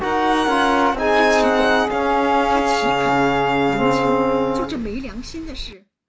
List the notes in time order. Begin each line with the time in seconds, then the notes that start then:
0.00 D#4 F#4 A#4 F#5
0.46 C#4 F4
0.93 C4 D#4 G#4
0.99 G#5
1.42 F#5
1.89 C#4 F5
2.85 C#3
3.76 C4